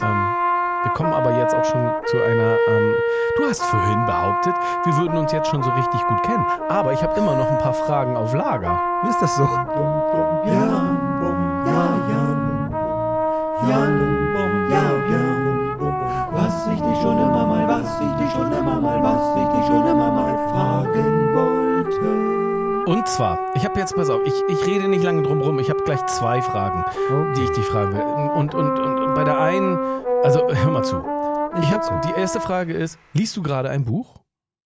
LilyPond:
\new Staff \with { instrumentName = "trombone" } { \time 4/4 \tempo 4 = 59 f'4 dis'4 ais'4. f'8~ | f'4 dis'8 f'4 dis'4.~ | dis'8 f'4 dis'4 cis'4.~ | cis'8 dis'4 gis'2 fis'8 |
e'8 d'4 e'4 d'4.~ | d'8 a'4 g'4 fis'4 g'8~ | g'4. fis'4 g'4 d'8 | c'4. b8 c'8 d'8 e'4 | }